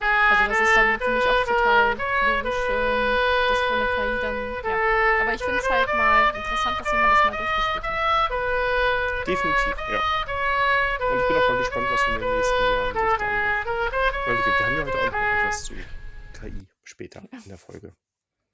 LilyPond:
\new Staff \with { instrumentName = "oboe" } { \time 4/4 \tempo 4 = 123 gis'4 a'4 b'4 ais'4 | cis''4 b'2.~ | b'4. a'4. b'8 c''8 | d''4 dis''4 d''4 dis''4 |
e''4 b'2 cis''4 | dis''4 cis''4. b'4. | cis''4 b'4. a'8 gis'4 | ais'8 c''8 cis''4. c''8 gis'4 | }